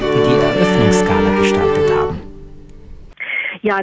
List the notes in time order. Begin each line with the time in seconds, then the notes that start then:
0.00 D3 A3 F#4 D5
0.53 F#3 D4 A4
1.06 G3 A#4
1.33 G4
1.59 D3 A4
1.85 F#4